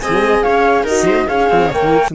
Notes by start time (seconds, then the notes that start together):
0.00 C4 G#4 D#5 G#5
0.42 C#4 C#5 F5
0.83 D#4 F#4 A#4 D#5
1.05 C5
1.27 C#4 G#4 C#5 F5
1.49 C4
1.70 A#3 A#4 G5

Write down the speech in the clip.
слово всем, кто находится